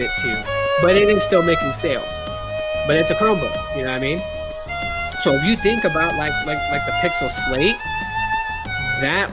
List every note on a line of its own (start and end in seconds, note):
0.00 0.44 F#5
0.45 0.87 C#5
0.87 1.31 D#5
1.31 1.76 E5
1.78 4.67 D#5
4.67 5.11 F5
5.11 5.56 F#5
5.58 6.24 G#5
6.24 6.45 F#5
6.45 7.33 F5
7.33 7.55 F#5
7.57 7.78 G#5
7.78 8.65 A5
8.65 9.10 F#5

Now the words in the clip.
it to, but it is still making sales. But it's a Chromebook, you know what I mean? So if you think about like like like the Pixel Slate, that